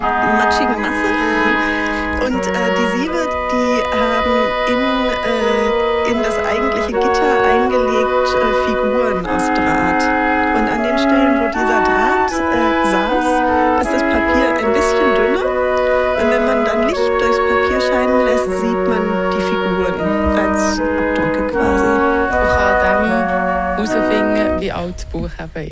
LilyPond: <<
  \new Staff \with { instrumentName = "flute" } { \time 4/4 \tempo 4 = 78 gis'4 b'2 cis''4 | dis''1 | e''4 fis''4 dis''2 | fis''2 e''4 a''4 |
gis''4 fis''4 e''2 | dis''4 e''4 cis''4 dis''4 | cis''2 dis''4 b'4 | cis''4 dis''4 cis''4 dis''4 | }
  \new Staff \with { instrumentName = "oboe" } { \time 4/4 dis'4 gis'2 ais'4 | b'1~ | b'4 cis''4 b'2 | gis'2. fis'4 |
b'4. a'8 gis'4 cis''4 | b'2 cis''4. b'8 | ais'2. gis'4 | fis'1 | }
  \new Staff \with { instrumentName = "clarinet" } { \time 4/4 b4 dis'2 fis'4~ | fis'1 | gis'4 fis'2. | dis'2 cis'4 fis'4 |
e'4 dis'4 e'4 fis'4~ | fis'4 gis'4 fis'2~ | fis'2 dis'2 | cis'4 b4 ais4 dis'4 | }
  \new Staff \with { instrumentName = "bassoon" } { \time 4/4 gis4. a8 gis4 fis4 | b2. ais4 | gis4 ais4 b2 | c'2 cis'4 dis'4 |
e'4 b4 cis'8 b8 ais4 | b4 gis4 ais4 b4 | fis2 g4 gis4 | ais4 b4 fis4 b,4 | }
>>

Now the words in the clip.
matschigen Masse. Mhm. Und äh, die Siebe, die haben in, äh, in das eigentliche Gitter eingelegt äh, Figuren aus Draht. Und an den Stellen, wo dieser Draht äh, saß, ist das Papier ein bisschen dünner. Und wenn man dann Licht durchs Papier scheinen lässt, sieht man die Figuren als Abdrücke quasi. Und an dem herausfinden, wie alt das Buch eben